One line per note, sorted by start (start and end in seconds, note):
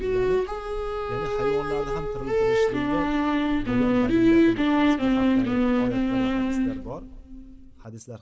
0.00 0.45 F#4
0.46 2.27 G#4
2.27 2.72 A4
2.72 3.63 D4
3.66 4.09 B3
4.09 4.55 E4
4.57 4.98 D4
4.98 5.44 C4
5.45 5.90 B3
5.90 6.81 C4